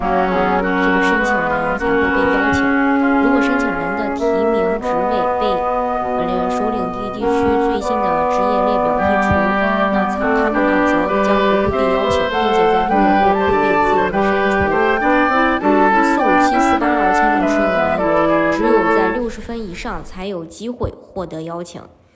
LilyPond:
<<
  \new Staff \with { instrumentName = "flute" } { \time 4/4 \tempo 4 = 100 fis'8 gis'8 ais'4 b'4 ais'4 | gis'2. e''4 | dis''1 | fis''4 d''2.~ |
d''2.~ d''8 e''8~ | e''8 fis''4 g''8. a''4~ a''16 g''8~ | g''2 a''4 g''4 | fis''4 e''4 d''4 cis''4 | }
  \new Staff \with { instrumentName = "oboe" } { \time 4/4 cis'4 fis'4. f'8 fis'4~ | fis'4 f'2 fis'4~ | fis'1~ | fis'2. g'4~ |
g'4 fis'8 g'4 b'4 c''8~ | c''4. b'8. c''16 d''8. c''16 b'8~ | b'8 c''8 d''4 a'4 d''8 e''8 | a'4 b'4 a'8 gis'8 a'4 | }
  \new Staff \with { instrumentName = "clarinet" } { \time 4/4 ais8 b8 cis'4 b4 cis'4~ | cis'1 | b1 | cis'4 b2. |
a8 b8 c'8 d'4 g'4.~ | g'8 a'4 d'8 g'4 fis'8 g'8~ | g'4 d'8 e'8 fis'8 e'8 d'8 e'8 | d'4. b8 e'2 | }
  \new Staff \with { instrumentName = "bassoon" } { \time 4/4 fis2 gis4 ais8 b8 | cis'2. ais4 | b2 b,2 | ais4 b2 g4~ |
g4 a8 b4 g4 c'8 | b8 a4 g4 d4 g8~ | g8 a8 b8 c'8 d'8 cis'8 b8 cis'8 | d'4 gis4 e4 a4 | }
>>